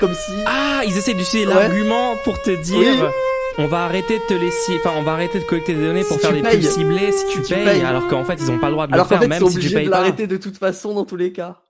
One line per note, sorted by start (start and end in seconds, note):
0.00 0.88 D#5
0.88 2.65 C#5
2.68 3.53 C5
3.53 5.73 A#4
5.74 6.61 G#4
6.61 7.50 G4
7.50 8.37 F4
8.37 8.82 E4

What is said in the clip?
comme si Ah, ils essaient d'utiliser Ouais. l'argument pour te dire. Oui. On va arrêter de te ci- enfin on va arrêter de collecter des données pour Si faire des pubs ciblées si tu tu payes, payes. alors qu'en fait ils ont pas le droit de alors le faire fait ils même sont si tu payes de l'arrêter de toute façon dans tous les cas.